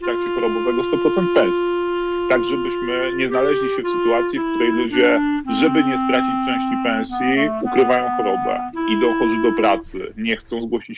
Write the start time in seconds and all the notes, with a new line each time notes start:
0.00 F4
3.28 G4
3.81 F4
4.33 E4
4.88 D4
5.43 C4
7.08 B3
7.35 A3
7.63 B3
8.73 E4